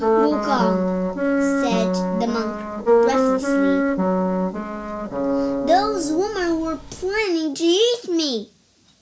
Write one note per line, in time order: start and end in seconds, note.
0.00 0.28 A3
0.30 0.57 G#3
0.57 1.14 F#3
1.14 1.70 C#4
1.70 2.25 F#3
2.25 2.81 G#3
2.85 3.11 A#3
3.11 3.39 C4
3.41 3.96 C#4
3.96 4.52 F#3
4.52 5.09 G#3
5.09 6.23 C#3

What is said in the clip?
Wukong, said the monk breathlessly. Those women were planning to eat me.